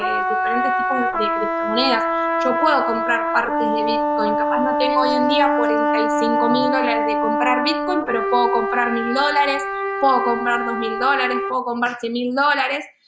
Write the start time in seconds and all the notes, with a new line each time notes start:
0.00 F#4
1.14 E4
3.45 D4
8.07 G4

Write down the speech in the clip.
diferentes tipos de, criptomonedas. Yo puedo comprar partes de Bitcoin, capaz no tengo hoy en día 45 mil dólares de comprar Bitcoin, pero puedo comprar mil dólares, puedo comprar dos mil dólares, puedo comprar 100 mil dólares.